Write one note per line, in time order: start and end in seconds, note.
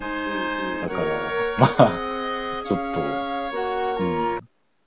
0.00 0.87 G#3
0.00 0.87 D#4
0.00 0.88 C5
0.00 0.86 G#5
0.86 1.75 A#3
0.86 1.74 A#4
0.86 1.76 C#5
0.86 2.62 F#5
1.74 2.63 C4
1.74 3.50 G#4
1.74 2.63 D#5
2.63 3.51 C#4
2.63 4.40 C#5
2.63 3.52 F5
3.51 4.39 A#3
3.51 3.96 F#4
3.51 3.96 F#5
3.96 4.40 F4
3.96 4.40 A#5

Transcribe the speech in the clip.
うんうんうん。だから、まあ、ちょっと、うん。